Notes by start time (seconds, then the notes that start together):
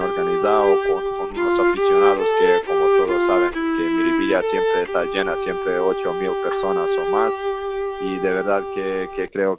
0.00 G4
1.36 F4
1.76 G4
2.19 A4
2.66 G4
3.08 F4
3.53 E4
4.40 A4
4.86 G4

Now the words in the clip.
organizado con, con unos aficionados que como todos saben que Miribilla siempre está llena siempre ocho mil personas o más. Y de verdad que, creo